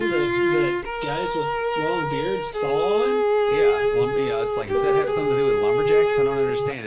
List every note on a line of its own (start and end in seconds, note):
0.00 0.83 F4
0.85 2.52 A#4
2.52 4.63 G#4
4.68 5.06 G4
5.06 6.73 G#4